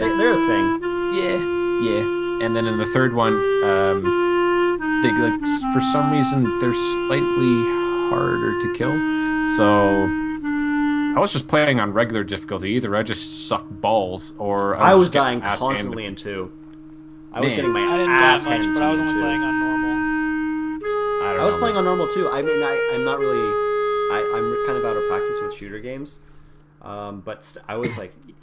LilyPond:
\new Staff \with { instrumentName = "clarinet" } { \time 4/4 \tempo 4 = 75 e'4 f'2. | g'4 f'4 dis'8. d'16 c'4 | f'2. dis'4~ | dis'4 d'4 dis'2~ |
dis'1~ | dis'2 f'4 dis'4~ | dis'2 gis'2 | ais'4 gis'2. | }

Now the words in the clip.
They, they're a thing. Yeah, yeah. And then in the third one, um, they like for some reason they're slightly harder to kill. So I was just playing on regular difficulty. Either I just suck balls, or I was just getting dying ass handed. constantly in two. I was getting my I didn't ass die handed much, but to I was in only two. playing on normal. I don't know. I was know, playing man. on normal too. I mean, I, I'm not really, I, I'm kind of out of practice with shooter games, um, but st- I was like,